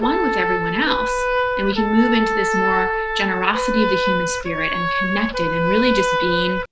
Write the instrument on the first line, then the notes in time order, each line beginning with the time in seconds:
oboe
0.00 A4
0.86 B4
1.75 A4
3.54 B4
4.44 C#5
5.33 B4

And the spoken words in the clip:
one with everyone else. And we can move into this more generosity of the human spirit and connected and really just being